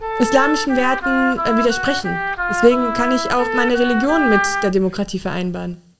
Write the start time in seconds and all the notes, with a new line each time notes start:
0.00 A4
0.68 G4
1.01 F4
1.36 E4
1.68 F#4
2.04 G4
2.37 F4
2.69 E4
3.37 A4
3.73 F#4
4.07 G4